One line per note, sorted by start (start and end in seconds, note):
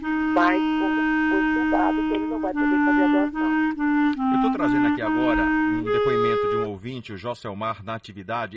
0.00 2.50 D#4
2.52 3.31 D4
3.31 3.73 D#4
3.75 4.14 D4
4.14 4.56 C4
4.56 4.97 D4
5.01 5.83 D#4
5.83 6.66 G#4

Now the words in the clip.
mas como foi entubado, então ele não vai poder fazer a doação. Eu estou trazendo aqui agora um depoimento de um ouvinte, o Joselmar, na atividade.